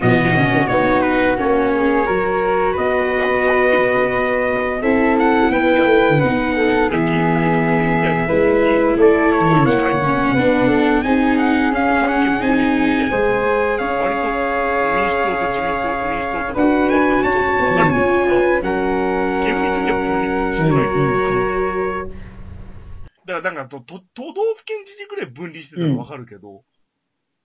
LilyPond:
<<
  \new Staff \with { instrumentName = "trumpet" } { \time 4/4 \tempo 4 = 87 dis''4 cis''8 b'8 cis''2 | dis''2. e''8 fis''8 | g''4 fis''4 e''2~ | e''4 d''8 cis''8 fis''2 |
gis''8 fis''8 f''8 fis''8 gis''2 | f''1 | fis''8 gis''8 a''4 gis''4 fis''4~ | fis''2 cis''2 | }
  \new Staff \with { instrumentName = "flute" } { \time 4/4 fis'2~ fis'8 gis'8 ais'4 | b'2. a'4 | b'4. a'8 gis'2 | b'4 a'4 cis''4 b'8 a'8 |
gis'2. c''4 | cis''1 | b'4 cis''4. b'8 ais'4~ | ais'1 | }
  \new Staff \with { instrumentName = "viola" } { \time 4/4 b8 cis'8 dis'4 cis'4 fis'4~ | fis'2. e'4~ | e'4 dis'4 b2 | e'2~ e'8 cis'8 d'4 |
dis'4 cis'4 dis'4 gis'4~ | gis'1 | fis'2 f'4 cis'4~ | cis'2 fis'2 | }
  \new Staff \with { instrumentName = "tuba" } { \time 4/4 b,4 b4 ais4 fis4 | b2. c'4 | b8 a8 b4 e2 | gis4 a4 ais4 b4 |
c'4 cis'4 c'4 gis4 | cis'1 | d'4 cis'8 b8 cis'4 fis4~ | fis1 | }
>>